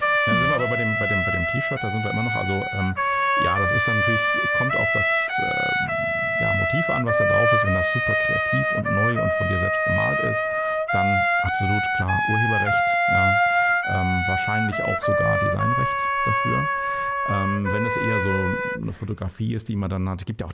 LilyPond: \new Staff \with { instrumentName = "trumpet" } { \time 4/4 \tempo 4 = 102 d''4 e''2 fis''4~ | fis''4 cis''4 d''2 | e''4 fis''4 e''2 | d''4 dis''2 d''8 dis''8~ |
dis''2~ dis''8 f''4 fis''8~ | fis''8 gis''4 f''2 fis''8~ | fis''4 e''8 d''4 cis''4.~ | cis''2 b'2 | }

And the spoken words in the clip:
dann sind wir aber bei dem bei dem bei dem T-Shirt, da sind wir immer noch. Also ähm, ja, das ist dann natürlich kommt auf das ähm, ja, Motiv an, was da drauf ist. Wenn das super kreativ und neu und von dir selbst gemalt ist, dann absolut klar Urheberrecht. Ja, ähm, wahrscheinlich auch sogar Designrecht dafür. Ähm, wenn es eher so eine Fotografie ist, die man dann hat, gibt ja auch